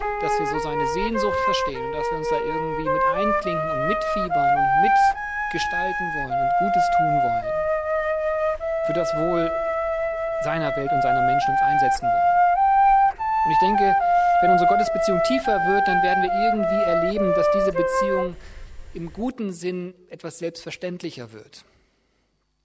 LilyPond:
\new Staff \with { instrumentName = "flute" } { \time 4/4 \tempo 4 = 105 gis'4 ais'4 c''4 ais'4~ | ais'4 c''8 d''8 dis''4. f''8 | g''4 gis''2 f''4~ | f''4 dis''2 e''4~ |
e''2. f''4 | g''4 f''4 g''4 a''4 | g''8 f''4. e''4 g''4~ | g''8 f''8 e''4 d''4 c''4 | }